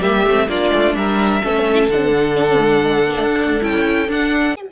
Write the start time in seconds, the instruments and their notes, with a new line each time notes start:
0.00 cello G3, viola A#3, violin G4 E5
0.25 cello A3, viola C4
0.47 cello A#3, viola D4, violin F4 D5
0.72 cello A3
0.95 cello G3, violin A#4 E5
1.42 cello A3, viola C#4, violin A4
1.88 cello D3, viola D4, violin F#5
3.14 cello D4
3.60 cello C#4, viola E4, violin G5
4.08 cello D4, viola D4, violin F#5